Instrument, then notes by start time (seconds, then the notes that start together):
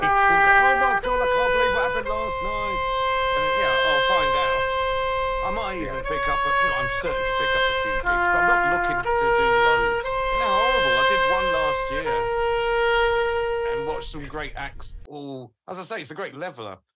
oboe
0.00 G4
1.02 B4
2.05 C5
6.04 C#5
7.04 C5
8.03 F4
9.05 A#4
10.03 C5
12.04 A#4